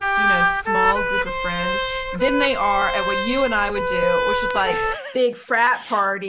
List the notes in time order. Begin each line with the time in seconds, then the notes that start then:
0.01 G4
0.65 A4
0.94 B4
1.25 C5
2.19 B4
2.48 C5
3.74 B4
4.64 A4